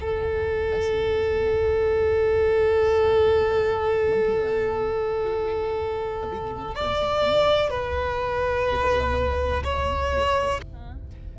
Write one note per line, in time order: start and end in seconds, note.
0.00 6.75 A4
6.75 7.69 D5
7.69 9.63 B4
9.64 10.61 C#5